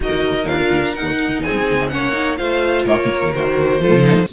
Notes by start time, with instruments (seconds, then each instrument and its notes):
0.00 cello D#4, viola F#4, violin A#4 D#5
0.47 cello D4, viola F4, violin F5
0.94 cello D#4, viola D#4, violin F#5
1.42 cello C4, violin G#4 G#5
1.88 cello A#3, viola C#4, violin C#5 F#5
2.12 viola D#4
2.36 cello A3, viola F4, violin C5 F5
2.85 cello A#3, violin A#4 C#5
3.33 cello D#3, viola F#4, violin C5
3.79 cello F3, viola F4, violin A4
4.01 viola D#4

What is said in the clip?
physical therapy or sports performance environment talking to me about breathing. And what he had us